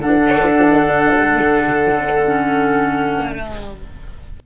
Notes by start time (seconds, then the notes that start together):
0.00 D4 A4 F#5
1.18 D3
2.25 C#4